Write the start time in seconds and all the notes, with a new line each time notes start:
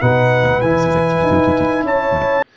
0.00 B2 D#4 B4 F#5
0.61 E3 E4 G#5
1.23 D#4
1.82 C#4 C#5 A5